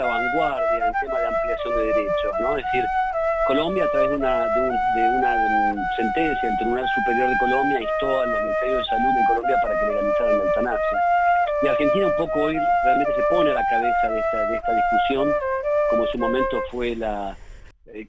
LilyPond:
\new Staff \with { instrumentName = "flute" } { \time 4/4 \tempo 4 = 115 f''4 e''8 f''16 g''16 e''4 d''4~ | d''8 e''8 fis''4 e''4 d''4 | e''4 fis''4 g''4 fis''4~ | fis''4 g''2 dis''4~ |
dis''4 g''4 f''8 dis''8 d''4~ | d''8 dis''8 f''4 d''4. dis''8 | f''4 d''4 g''8 f''8 e''4 | f''4 d''8 c''8 d''4 c''4 | }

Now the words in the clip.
la vanguardia en tema de ampliación de derechos, ¿no? Es decir, Colombia a través de una, de, un- de una sentencia del Tribunal Superior de Colombia instó a los ministerios de salud en Colombia para que legalizaran la eutanasia. Y Argentina un poco hoy realmente se pone a la cabeza de esta, de esta discusión, como en su momento fue la, eh,